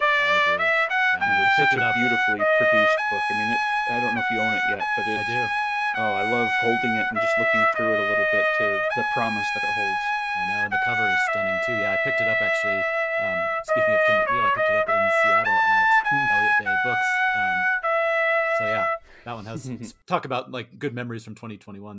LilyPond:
\new Staff \with { instrumentName = "trumpet" } { \time 4/4 \tempo 4 = 101 d''4 e''8 fis''8 g''4 fis''4 | dis''4 gis''2 fis''4 | gis''2 fis''2 | e''4 dis''2 gis''4~ |
gis''2 fis''4 e''4~ | e''2. dis''4 | cis''8 dis''8 e''4 a''4 gis''4 | fis''2 e''2 | }